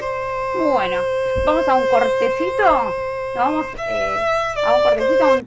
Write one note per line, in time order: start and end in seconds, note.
0.00 3.75 C5
3.77 4.55 E5
4.55 4.97 D5
4.98 5.40 C5